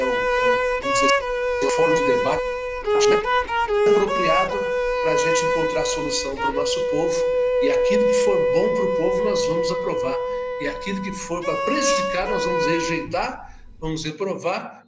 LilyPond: \new Staff \with { instrumentName = "violin" } { \time 4/4 \tempo 4 = 147 b'2 cis''4 b'4~ | b'2. gis'4 | b'8 ais'8 gis'4 cis''4 b'4~ | b'2.~ b'8 ais'8 |
b'1~ | b'1~ | b'1 | cis''2 b'2 | }